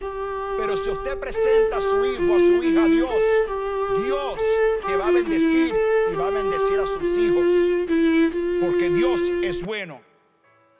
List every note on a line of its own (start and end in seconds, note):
0.01 1.32 G4
1.34 1.72 A4
1.72 2.16 G4
2.18 2.62 F4
2.62 3.06 E4
3.10 3.47 A4
3.47 4.35 G4
4.36 4.80 A4
4.83 5.03 G4
5.03 5.25 F4
5.26 5.70 E4
5.70 6.13 A4
6.13 7.00 G4
7.00 7.87 F4
7.87 8.31 E4
8.31 9.62 F4